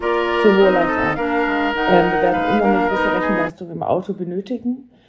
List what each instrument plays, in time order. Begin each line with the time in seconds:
0.00 bassoon A#3, clarinet F4, oboe A#4, flute D5
0.58 bassoon C4, clarinet D#4, flute D#5
0.87 oboe A4
1.14 bassoon A#3, clarinet D4, oboe A#4, flute F5
1.47 bassoon G#3
1.74 bassoon D#3, clarinet D#4, flute F#5
2.31 bassoon G#3, oboe B4, flute F5
2.61 bassoon A#3, clarinet D4, oboe A#4
2.89 bassoon B3, clarinet D#4, flute D#5
3.21 oboe G#4